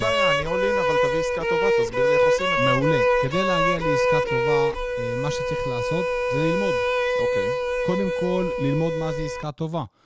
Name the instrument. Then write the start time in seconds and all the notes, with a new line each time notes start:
violin
0.00 C#5
0.45 B4
1.40 A#4
1.92 B4
2.38 C#5
2.80 B4
3.31 C#5
3.80 B4
4.25 A#4
4.74 B4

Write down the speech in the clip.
בעיה, אני all in, אבל תביא עסקה טובה, תסביר לי איך עושים את זה. מעולה. כדי להגיע לעסקה טובה, מה שצריך לעשות זה ללמוד. אוקיי. קודם כל, ללמוד מה זה עסקה טובה.